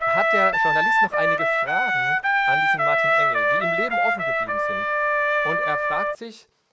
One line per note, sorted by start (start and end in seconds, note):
0.00 0.52 E5
0.52 1.08 A5
1.11 1.38 D5
1.38 1.66 E5
1.66 2.22 F#5
2.23 2.78 G5
2.78 3.34 E5
3.34 3.60 D5
3.60 3.88 E5
3.90 4.18 F5
4.19 4.47 E5
4.47 6.15 D5